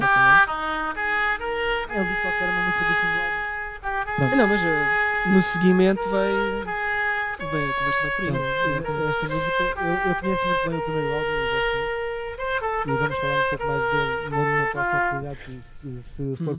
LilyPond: \new Staff \with { instrumentName = "oboe" } { \time 4/4 \tempo 4 = 126 g'4 dis'4 gis'4 ais'4 | gis'1 | g'8 gis'2.~ gis'8~ | gis'8 ais'4. gis'4. cis''8~ |
cis''4. c''4 ais'4 c''8~ | c''8 g'4 c''4 ais'4.~ | ais'2 c''8 a'8 ais'8 c''8~ | c''8 ais'4. a'4 f'4 | }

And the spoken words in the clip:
Exatamente. Ele disse só que era uma música do segundo álbum. Não, mas eh, no seguimento vai. Vem, a conversa vai por aí, Pronto, né? uma- Exatamente. esta música, eu, eu conheço muito bem o primeiro álbum e gosto muito. E vamos falar um pouco mais dele numa próxima oportunidade, se, se for Hum.